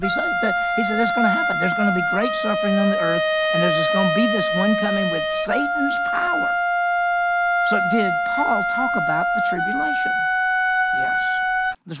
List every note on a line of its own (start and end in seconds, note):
0.01 2.20 F5
2.20 5.47 D#5
5.47 9.56 F5
9.56 11.74 F#5